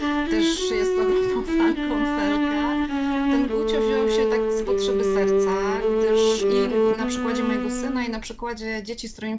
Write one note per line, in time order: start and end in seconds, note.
0.00 0.27 D4
0.27 0.56 E4
0.56 1.44 F#4
1.47 1.75 E4
1.75 2.89 D4
2.89 3.47 C#4
3.49 4.65 A3
4.65 5.80 G3
5.80 6.38 A3
6.39 6.68 G3
6.70 6.98 A3
6.98 8.15 B3